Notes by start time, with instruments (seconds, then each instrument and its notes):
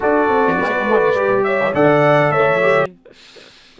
0.00 tuba D4, trombone F#4, horn A4, trumpet D5
0.28 tuba C4
0.57 tuba B3, horn B4
0.87 tuba A3
1.14 tuba G3, trombone G4
1.43 horn C#5, trumpet E5
1.73 tuba D3, trombone A4, horn D5, trumpet F#5
2.30 tuba A3, horn C#5, trumpet E5
2.61 trombone G4